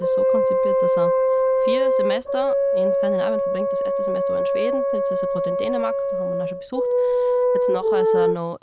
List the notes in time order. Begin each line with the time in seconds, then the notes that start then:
0.00 C5
2.25 C#5
6.73 B4
7.81 A4